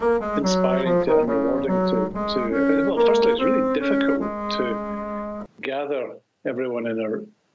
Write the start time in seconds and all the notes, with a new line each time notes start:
0.00 A#3
0.20 G#3
0.42 F#3
0.84 F3
1.06 D#3
1.26 C#3
1.67 F#3
2.14 G#3
2.50 C#4
2.95 A#3
3.37 C4
3.79 C#4
4.19 G#3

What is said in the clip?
inspiring to and rewarding to, to, well, firstly, it's really difficult to gather everyone in a,